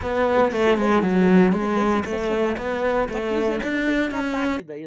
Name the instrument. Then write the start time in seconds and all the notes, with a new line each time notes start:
cello
0.01 B3
0.52 A3
0.77 G#3
1.02 F#3
1.52 G#3
2.05 A3
2.57 B3
3.08 A3
3.63 D4
4.10 C#4